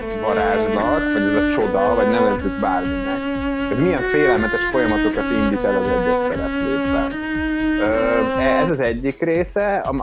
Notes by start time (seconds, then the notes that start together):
0.00 A3
0.81 D4
1.62 B3
2.40 C#4
3.97 F#4
4.38 F4
4.73 D#4
5.16 C#4
5.53 B3
6.34 C#4
7.11 D#4
7.94 C4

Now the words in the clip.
varázslat, vagy ez a csoda, vagy nevezzük bárminek, ez milyen félelmetes folyamatokat indít el az egyes szereplőkben. Ez az egyik része,